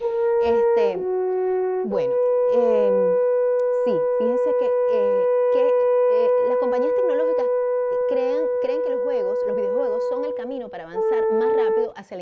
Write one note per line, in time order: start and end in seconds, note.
0.00 0.94 A#4
0.94 1.89 F#4
1.90 10.93 B4
10.93 11.88 A4